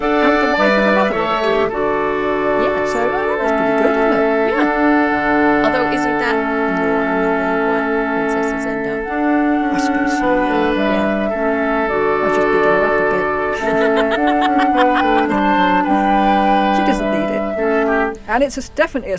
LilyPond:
<<
  \new Staff \with { instrumentName = "flute" } { \time 4/4 \tempo 4 = 106 fis''4 e''2 d''4~ | d''2 e''2 | fis''2. e''4~ | e''1 |
fis''2. e''4~ | e''4 d''2. | e''4 fis''4. g''8 a''4 | g''2 e''2 | }
  \new Staff \with { instrumentName = "oboe" } { \time 4/4 d''2 cis''4 a'4~ | a'1~ | a'1~ | a'1~ |
a'2 b'2 | a'1~ | a'2 b'4 c''4 | b'2. a'8 g'8 | }
  \new Staff \with { instrumentName = "clarinet" } { \time 4/4 a'4 b'4 a'8 g'8 fis'4~ | fis'2 cis'2 | d'2. cis'4~ | cis'1 |
d'1 | cis'4 fis'2. | cis'4 d'2.~ | d'2. cis'4 | }
  \new Staff \with { instrumentName = "bassoon" } { \time 4/4 d'4 g4 a4 d4~ | d2 a2 | d'4 d2 a4~ | a1 |
d'4 cis'4 b8 a8 g4 | a4 d2. | a4 d'8 cis'8 b8 a8 g8 fis8 | g2. a4 | }
>>